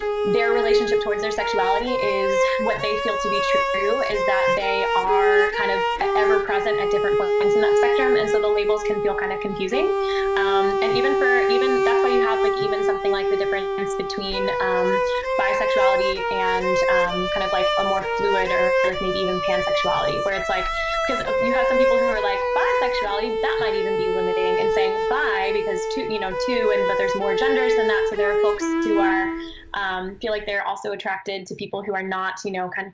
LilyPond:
\new Staff \with { instrumentName = "violin" } { \time 4/4 \tempo 4 = 65 gis'4. ais'8 c''4 cis''4~ | cis''8 c''8 ais'8 gis'8 ais'8 g'8 gis'4~ | gis'2~ gis'8 g'4.~ | g'2.~ g'8 b'8~ |
b'8 c''4 ais'8 c''8 d''4 ais'8 | c''8 d''4. e''4 c''4 | b'4 a'2.~ | a'8 b'4 a'4 gis'8 e'4 | }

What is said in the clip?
their relationship towards their sexuality is what they feel to be true is that they are kind of ever present at different points in that spectrum. And so the labels can feel kind of confusing. Um, and even for even that's why you have like even something like the difference between um, bisexuality and um, kind of like a more fluid or like maybe even pansexuality where it's like because you have some people who are like bisexuality that might even be limiting and saying bi because two you know two and but there's more genders than that. So there are folks who are um, feel like they're also attracted to people who are not, you know, kind of